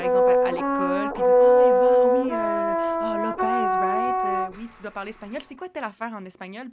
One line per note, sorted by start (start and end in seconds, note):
0.00 0.57 B3
0.58 1.14 C#4
1.17 2.28 B3
2.28 3.38 E4
3.38 4.51 F#4